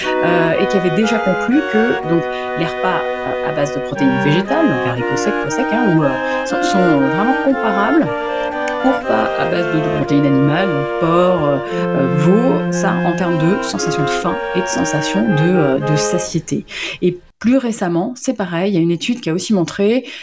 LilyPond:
<<
  \new Staff \with { instrumentName = "clarinet" } { \time 4/4 \tempo 4 = 118 b'4 dis''4 f''4 fis''4 | dis''2.~ dis''8. g''16~ | g''8. gis''4 ais''8 gis''8 g''4 gis''16~ | gis''8. f''4 g''4 f''4 d''16~ |
d''8. g''8 f''8 dis''4 f''8 dis''8 d''16~ | d''2. c''4~ | c''4 gis''4 g''4 f''4 | g''2. dis''4 | }
  \new Staff \with { instrumentName = "clarinet" } { \time 4/4 fis'4 b'2 cis''4 | b'2.~ b'8. cis''16~ | cis''8. dis''4 ais'2 c''16~ | c''4~ c''16 ais'4. a'4 ais'16~ |
ais'16 c''8 d''4 c''2 ais'16~ | ais'2. a'4~ | a'4 c''4. ais'8 gis'4 | cis''2 c''8 ais'8 c''4 | }
  \new Staff \with { instrumentName = "saxophone" } { \time 4/4 dis'4 fis'4 gis'4 fis'4~ | fis'2.~ fis'8. ais'16~ | ais'8. gis'8 fis'8 f'4 dis'4~ dis'16~ | dis'8. f'4 dis'8 d'8 c'4 d'16~ |
d'4.~ d'16 g'4 f'4~ f'16~ | f'1~ | f'2 e'4 f'4 | ais'2 gis'8 g'8 gis'4 | }
  \new Staff \with { instrumentName = "cello" } { \time 4/4 b2 ais8 gis8 ais4 | b2.~ b8. g16~ | g8. c'4 d'4 dis'4 c'16~ | c'8. d'4 dis'4 f'4 ais16~ |
ais8. b4 c'8 ais8 a4 ais16~ | ais2. f4~ | f2 c'4 cis'8 c'8 | ais4 dis'4 dis4 gis4 | }
>>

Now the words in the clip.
euh, et qui avaient déjà conclu que donc les repas à base de protéines végétales, donc haricots secs, pois secs, hein, sont, vraiment comparables ou repas à base de, protéines animales, donc porc, veau, ça en termes de sensation de faim et de sensation de, de satiété. Et plus récemment, c'est pareil, il y a une étude qui a aussi montré